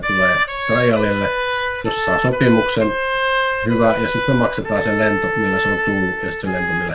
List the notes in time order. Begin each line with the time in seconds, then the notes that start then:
0.02 D5
0.47 C#5
0.94 B4
1.85 A4
2.32 B4
2.79 C5
3.69 B4
4.64 A4
6.45 G#4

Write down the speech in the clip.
tulee trialille, jos saa sopimuksen, hyvä, ja sitten me maksetaan se lento, millä se on tullut, ja sitten se lento, millä